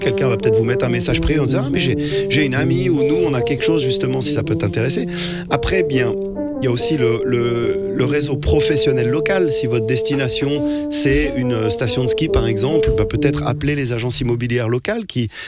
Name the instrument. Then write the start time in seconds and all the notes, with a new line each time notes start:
tuba
0.00 G3
0.41 A3
0.64 G3
0.84 F3
1.08 E3
1.27 D3
1.46 C3
1.72 F3
1.89 D3
2.09 G3
2.55 C3
2.95 A3
3.37 A#3
3.59 A3
3.80 G3
4.22 D3
4.44 E3
4.62 F3
5.49 A#3
5.69 A3
5.92 G3
6.35 D4
6.54 C4
6.79 A#3
6.97 A3
7.17 G3
7.39 F#3
7.61 G3
8.01 D3
8.45 A3
10.55 D4
11.22 C#4
11.41 B3
11.62 A#3
11.85 B3
12.03 A3
12.27 G3
12.69 A3
13.14 D3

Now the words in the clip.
Quelqu'un va peut-être vous mettre un message privé en disant Ah, mais j'ai une amie ou nous, on a quelque chose justement, si ça peut t'intéresser. Après, bien. Il y a aussi le, réseau professionnel local. Si votre destination, c'est une station de ski, par exemple, ben peut-être appeler les agences immobilières locales qui